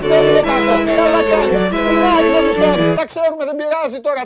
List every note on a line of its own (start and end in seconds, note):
0.00 0.42 D3
0.00 0.42 F#4
0.00 0.44 A4
0.00 0.44 D5
0.42 0.87 G#3
0.42 1.26 E4
0.42 0.85 B4
0.42 0.86 E5
0.85 1.26 A3
0.85 1.69 A4
0.85 1.51 C#5
1.26 1.48 G#3
1.26 1.70 F#4
1.50 1.71 F#3
1.50 1.71 D5
1.70 2.11 G#3
1.70 2.54 E4
1.70 2.11 B4
1.70 2.13 E5
2.11 2.32 A3
2.11 2.75 A4
2.11 2.54 C#5
2.32 2.53 C#4
2.54 2.77 F#3
2.54 2.75 D4
2.54 2.97 D5
2.75 2.97 E3
2.75 2.96 E4
2.75 2.97 G#4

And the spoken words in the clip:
Δεν είναι κακό. Καλά κάνει. Την ΑΕΚ δεν γουστάρει. Τα ξέρουμε, δεν πειράζει τώρα.